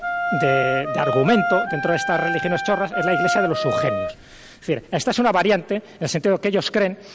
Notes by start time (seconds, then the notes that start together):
0.00 F5
0.83 D#5
1.24 F5
1.65 G5
2.91 F5
3.49 D#5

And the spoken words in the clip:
de, argumento dentro de estas religiones chorras es la iglesia de los subgenios. Es decir, esta es una variante en el sentido que ellos creen